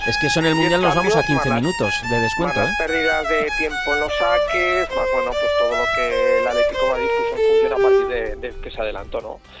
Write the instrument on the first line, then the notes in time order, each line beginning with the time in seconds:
violin
0.00 G#5
0.40 A#5
0.80 G#5
1.62 A#5
1.83 G#5
2.03 A5
2.47 G#5
2.87 F#5
3.23 E5
3.47 G#5
3.70 F#5
4.08 D5
4.47 E5
4.89 C5
5.31 D5
5.71 E5
6.10 C5
6.49 D5
6.73 C5
6.93 A#4
7.36 A4
7.74 G4